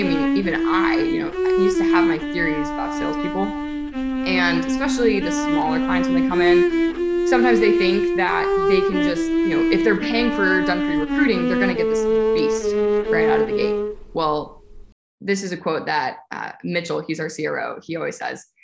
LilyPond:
\new Staff \with { instrumentName = "viola" } { \time 4/4 \tempo 4 = 138 cis'4 e'2 fis'4 | e'4 d'2.~ | d'4 c'2. | d'4 c'4. f'4 e'8 |
f'2. g'4~ | g'8 d'8 e'2 d'4~ | d'4. cis'8 b4 a4~ | a4 gis4 a4 gis4 | }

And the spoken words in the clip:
I mean, even I, you know, used to have my theories about salespeople, and especially the smaller clients when they come in. Sometimes they think that they can just, you know, if they're paying for done for recruiting, they're going to get this beast right out of the gate. Well, this is a quote that uh, Mitchell, he's our CRO, he always says,